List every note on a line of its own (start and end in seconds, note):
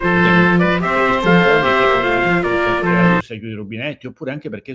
0.00 0.84 F3
0.00 0.79 F4
0.00 0.59 A4
0.00 0.58 C5
0.58 0.79 B4
0.58 0.78 D5
0.79 1.23 C4
0.79 1.19 G4
0.79 2.43 C5
0.79 1.22 E5
1.22 1.43 F3
1.22 1.60 A4
1.22 1.64 F5
1.44 1.64 A3
1.60 1.84 C4
1.60 2.01 G4
1.60 2.03 E5
1.84 2.02 A#3
2.01 2.22 A3
2.01 3.02 F4
2.01 2.43 F5
2.24 2.43 F3
2.43 2.82 A#3
2.43 2.81 A#4
2.43 2.83 D5
2.81 3.21 F3
2.81 3.21 A4
2.81 3.21 C5
3.04 3.21 D#4